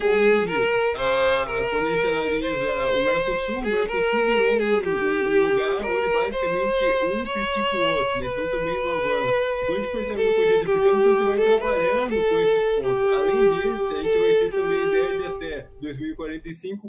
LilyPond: \new Staff \with { instrumentName = "violin" } { \time 4/4 \tempo 4 = 124 gis'4 ais'4 c''4 ais'4~ | ais'4 c''2~ c''8 gis'8 | ais'4. gis'8 g'2 | ais'4 c''2 cis''4~ |
cis''4 b'2.~ | b'4 a'4 g'4. a'8 | b'4 a'4. g'4.~ | g'4 a'4 g'2 | }